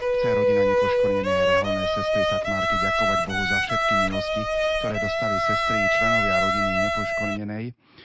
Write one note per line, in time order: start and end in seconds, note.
0.00 1.23 B4
1.23 1.64 C#5
1.64 2.44 D#5
2.44 3.26 E5
3.29 3.68 F#5
3.68 4.09 E5
4.11 4.94 D#5
4.94 7.37 E5